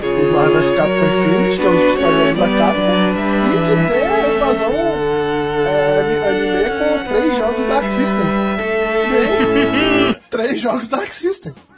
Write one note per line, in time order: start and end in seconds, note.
0.00 0.78 C#3
0.00 0.80 F4
0.00 0.78 G#4
0.00 1.57 C#5
0.78 1.56 F#3
0.78 1.58 F#4
0.78 1.57 A#4
1.56 1.95 B3
1.56 1.97 D4
1.56 2.35 F#4
1.56 1.95 B4
1.95 2.34 A3
1.95 2.35 C#4
1.95 2.34 C#5
2.34 2.73 G3
2.34 2.73 B3
2.34 3.91 B4
2.34 3.13 D5
2.73 3.15 F#3
2.73 3.90 D4
3.15 3.52 G3
3.15 4.71 E5
3.52 3.91 E3
3.91 4.70 A3
3.91 4.71 C#4
3.91 7.02 A4
4.71 6.26 D3
4.71 9.37 D4
4.71 7.81 F#5
6.26 6.65 D4
6.68 7.06 C#4
7.06 7.43 B3
7.06 8.57 B4
7.43 7.80 A3
7.80 8.58 G3
7.80 10.14 E5
8.57 9.34 A3
8.57 9.74 A4
9.34 10.12 A2
9.34 10.14 C#4
9.78 10.14 G4